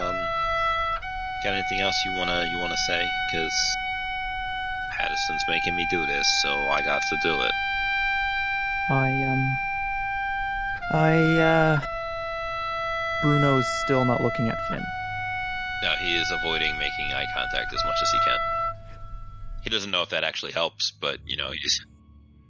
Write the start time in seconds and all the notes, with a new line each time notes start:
0.00 E5
1.01 F#5
4.95 G5
10.81 F5
11.81 E5
14.77 F#5
17.75 E5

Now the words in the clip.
Um, you got anything else you wanna you wanna say? Because Patterson's making me do this, so I got to do it. I, um. I, uh. Bruno's still not looking at Finn. No, he is avoiding making eye contact as much as he can. He doesn't know if that actually helps, but you know, he's